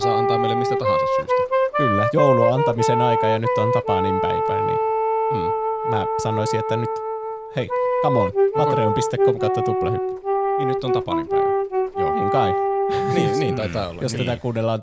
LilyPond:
\new Staff \with { instrumentName = "saxophone" } { \time 4/4 \tempo 4 = 141 g'2 c''4 b'8 c''8 | d''4 c''4 ais'8 a'4. | b'4 a'2.~ | a'1~ |
a'2 b'4. g'8 | a'4. g'8 fis'2 | g'4. fis'8 e'8 g'4 fis'8 | g'1 | }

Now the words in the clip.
saa antaa meille mistä tahansa syystä. kyllä. Joulu on antamisen aika ja nyt on Tapanin päivä, niin Mm. mä sanoisin, että nyt, hei, come on, patreon.com kautta tuplahyppy. Niin nyt on Tapanin päivä. Joo. Niin kai, Niin, niin taitaa olla. jos niin. tätä kuunnellaan